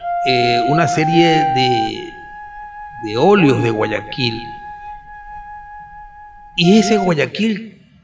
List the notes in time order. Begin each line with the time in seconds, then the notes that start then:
0.00 F5
0.95 G5
1.88 G#5
6.61 F5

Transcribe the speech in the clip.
eh, una serie de, de óleos de Guayaquil, y ese Guayaquil